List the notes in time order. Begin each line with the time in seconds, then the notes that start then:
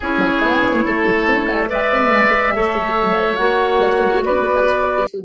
0.00 C#4 E4 G#4 C#5
0.42 B3
0.84 A3 A4
1.68 G#3 B4 D5 E5
2.54 A3 A4 C#5
3.36 A#3 F#4 F#5
4.24 B3 B4 D5